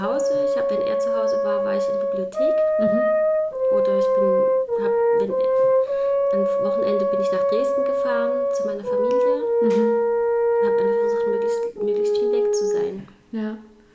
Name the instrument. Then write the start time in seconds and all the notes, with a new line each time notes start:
horn
0.00 C#5
2.34 D#5
3.51 C5
4.68 A#4
5.29 C5
5.86 C#5
8.83 B4
9.39 A#4
11.76 G#4